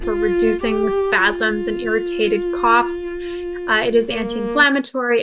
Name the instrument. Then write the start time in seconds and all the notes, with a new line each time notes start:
viola
0.03 F4
0.60 G4
1.17 F4
4.08 A#3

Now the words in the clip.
for reducing spasms and irritated coughs. Uh, it is anti inflammatory,